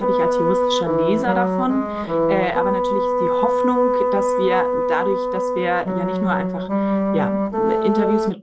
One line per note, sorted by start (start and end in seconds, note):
0.00 0.83 B3
0.84 1.25 E3
1.25 1.67 F#3
1.67 2.06 G#3
2.06 2.48 E3
2.52 5.85 B3
5.85 6.67 F#3
6.67 7.51 G3
7.51 8.31 A3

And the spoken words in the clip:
habe ich als juristischer Leser davon? Äh, aber natürlich ist die Hoffnung, dass wir dadurch, dass wir ja nicht nur einfach ja, Interviews mit